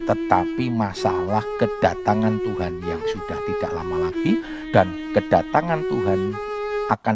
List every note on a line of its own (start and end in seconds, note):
0.00 0.90 E4
0.96 1.28 F#4
1.28 1.91 G#4
1.91 2.82 F#4
2.82 2.97 G#4
3.00 3.16 A4
3.16 3.79 G#4
3.80 4.12 F#4
4.13 4.43 E4
4.43 5.68 D#4
5.68 6.31 F#4
6.32 6.94 G#4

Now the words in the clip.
tetapi masalah kedatangan Tuhan yang sudah tidak lama lagi. Dan kedatangan Tuhan akan